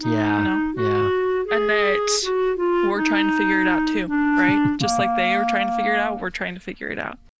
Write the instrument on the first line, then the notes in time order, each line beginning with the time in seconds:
clarinet
0.00 D#4
0.73 F#4
1.45 G#4
2.22 F#4
2.56 F4
2.94 D#4
4.05 D4
4.78 A#3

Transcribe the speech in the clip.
Yeah. You know? Yeah. And that we're trying to figure it out too, right? Just like they were trying to figure it out, we're trying to figure it out.